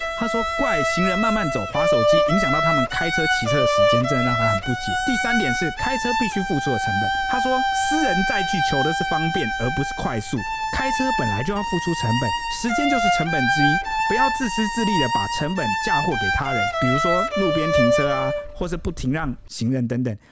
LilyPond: \new Staff \with { instrumentName = "violin" } { \time 4/4 \tempo 4 = 104 e''2. d''4 | e''4 fis''4 d''4 e''4 | fis''2 a''4 g''4~ | g''1~ |
g''2 a''2 | ais''2 f''4 g''4 | a''4 ais''2 a''4 | g''8 f''8 e''4 d''2 | }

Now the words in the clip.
他说：“怪行人慢慢走，滑手机影响到他们开车、骑车的时间，真的让他很不解。”第三点是开车必须付出的成本。他说：“私人载具求的是方便，而不是快速。开车本来就要付出成本，时间就是成本之一。不要自私自利的把成本嫁祸给他人，比如说路边停车啊，或是不停让行人等等。